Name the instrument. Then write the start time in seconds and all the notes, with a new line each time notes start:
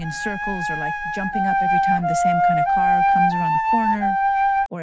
flute
0.00 G#5
1.32 G5
2.01 F5
2.65 G5
3.30 A5
3.99 G5